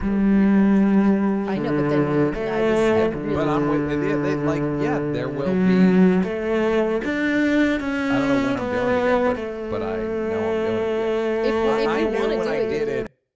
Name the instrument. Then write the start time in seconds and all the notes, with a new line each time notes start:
cello
0.01 G3
1.55 D3
2.34 A3
3.14 D3
5.45 F#3
6.23 A3
7.04 D4
7.80 C#4
8.57 B3
9.35 A3